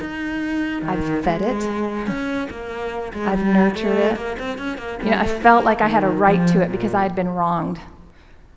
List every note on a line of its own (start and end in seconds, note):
0.00 0.82 D#4
0.82 1.23 D#3
1.26 2.06 G#3
2.06 2.48 C#4
2.50 3.12 A#3
3.13 3.33 G#3
3.33 3.75 G3
3.75 4.15 A3
4.15 4.36 A#3
4.39 4.58 C4
4.58 4.77 C#4
4.77 4.98 A#3
5.02 5.20 G3
5.20 5.41 A3
5.43 5.82 A#3
5.82 6.24 D#3
6.26 6.66 F3
6.66 7.08 A#2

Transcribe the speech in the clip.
I've fed it, I've nurtured it. You know, I felt like I had a right to it because I had been wronged.